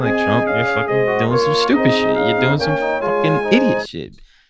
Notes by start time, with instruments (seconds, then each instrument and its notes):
0.00 tuba C4, trombone G#4, horn D#5, trumpet G#5
0.45 tuba C#4, trumpet F5
0.66 horn C#5
0.87 tuba G#3, horn C5, trumpet D#5
1.06 trombone F#4
1.29 tuba A#3, trombone F4, horn A#4, trumpet C#5
1.71 tuba C4, trombone D#4, horn G#4, trumpet D#5
2.15 tuba C#4, trumpet F5
2.36 tuba C4
2.57 tuba A#3, trombone C#4, horn C#5, trumpet G5
2.80 trombone D#4
3.00 tuba G#3, trombone F4, trumpet G#5
3.43 trombone D#4, horn C5